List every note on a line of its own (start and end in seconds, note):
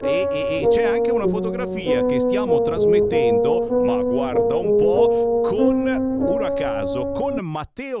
0.01 0.62 C#4
0.62 1.22 A#3
1.22 1.84 F#3
1.86 2.47 B3
2.47 2.75 A#3
2.75 3.06 G#3
3.11 3.69 A#3
3.69 4.30 B3
4.33 4.63 A#3
4.63 4.93 G#3
4.94 5.56 A#3
5.57 6.19 C4
6.20 7.39 C#4